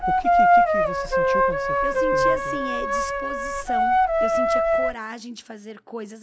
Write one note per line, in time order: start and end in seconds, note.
0.00 0.21 F#5
0.24 0.65 F5
0.65 0.85 D#5
0.85 1.07 C#5
1.10 1.51 C5
1.51 1.94 C#5
1.94 2.35 C5
2.35 3.64 C#5
3.65 4.06 F#5
4.06 4.92 E5